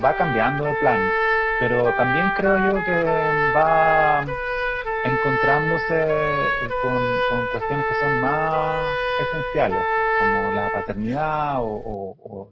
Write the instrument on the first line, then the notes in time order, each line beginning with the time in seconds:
oboe
0.00 G4
0.64 A4
1.83 G4
2.43 F#4
2.74 G#4
3.05 A4
3.65 G#4
4.27 B4
4.85 A4
6.08 C#5
6.69 B4
7.60 A4
8.52 B4
9.70 A4